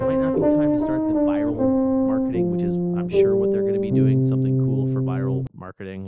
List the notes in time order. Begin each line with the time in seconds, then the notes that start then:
0.00 C4
0.41 D4
0.80 D#4
1.14 D4
1.58 C4
2.33 F3
3.12 G3
3.90 C3